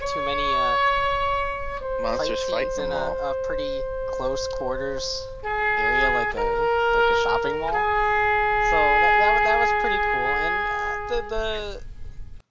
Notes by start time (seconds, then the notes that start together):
0.00 C#5
1.81 C5
5.43 G#4
6.36 A#4
7.72 G#4